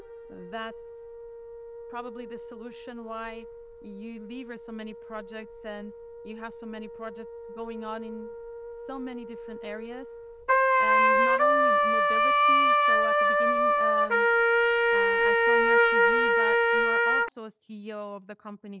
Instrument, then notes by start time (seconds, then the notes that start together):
trumpet
0.00 A#4
10.48 C5
11.38 D5
14.10 A#4